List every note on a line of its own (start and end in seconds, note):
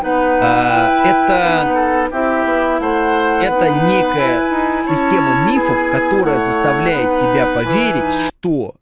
0.00 0.71 B3
0.00 0.69 D#4
0.00 1.74 B4
0.00 0.69 F#5
0.69 1.39 E4
0.69 1.40 E4
0.69 1.37 G5
1.38 2.11 B3
1.38 2.10 D#4
1.38 2.07 F#5
1.74 2.08 A4
2.10 2.44 C4
2.10 3.50 E4
2.10 2.79 G4
2.10 2.79 E5
2.44 2.79 B3
2.79 3.48 A3
2.79 3.45 C5
2.79 4.17 F#5
3.45 4.17 B3
3.45 4.18 D#4
3.45 4.83 B4
4.17 4.50 E4
4.17 6.92 E4
4.17 4.86 G#5
4.50 4.84 D#4
4.86 5.53 C#4
4.86 5.53 C#5
4.86 5.55 A5
5.53 6.22 B3
5.53 6.22 G#4
5.53 6.23 G#5
6.23 6.92 A3
6.23 6.91 C#5
6.23 7.60 F#5
6.91 7.61 B3
6.91 7.61 D#4
6.91 8.29 B4
7.62 8.30 E3
7.62 7.96 E4
7.62 8.30 G#5
7.96 8.30 D#4